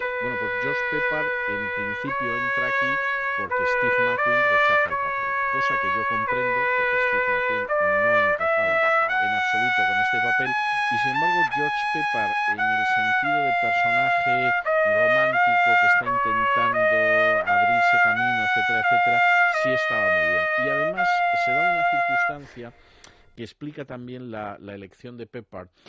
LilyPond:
\new Staff \with { instrumentName = "trumpet" } { \time 4/4 \tempo 4 = 86 b'2. cis''4~ | cis''4 b'4 d''4 cis''4~ | cis''4 b'2 d''4 | e''4 fis''2 gis''4 |
a''8 gis''4. fis''4 f''4~ | f''4 dis''4 f''4 cis''4 | dis''4 f''4 fis''4 f''4 | dis''2 f''2 | }